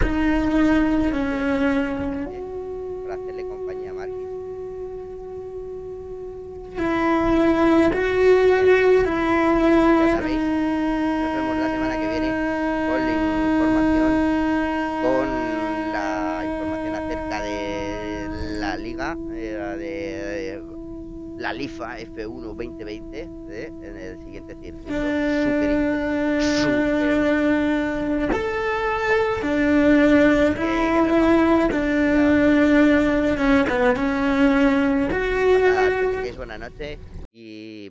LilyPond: \new Staff \with { instrumentName = "cello" } { \time 4/4 \tempo 4 = 53 dis'4 cis'4 fis'2~ | fis'2 e'4 fis'4 | e'4 dis'2.~ | dis'1~ |
dis'8 e'2.~ e'8~ | e'2 d'2~ | d'4 a'4 d'4 e'4 | d'4. cis'16 b16 cis'4 fis'4 | }